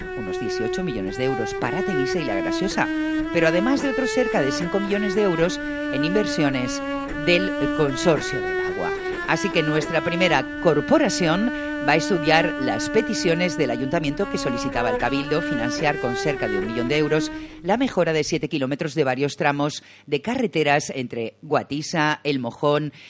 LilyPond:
\new Staff \with { instrumentName = "cello" } { \time 4/4 \tempo 4 = 110 fis'2 g'4 fis'4 | e'4 dis'4 e'4 a'4 | d'8 e'8 fis'8 e'8 d'2 | cis'4 d'4. e'8 fis'4 |
g'8 fis'16 f'16 e'8 d'8 e'4 d'4~ | d'1~ | d'2 cis'4 b8 cis'8 | d'4 g'4 fis'8 e'8 dis'4 | }